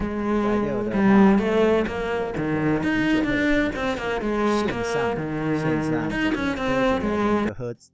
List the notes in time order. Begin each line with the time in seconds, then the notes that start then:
0.00 G#3
0.93 G3
1.38 A3
1.87 A#3
2.37 D#3
2.83 D#4
3.23 D4
3.75 C4
3.97 A#3
4.21 G#3
4.70 A#3
5.16 D#3
6.10 D#4
6.35 C#4
6.57 C4
7.01 G#3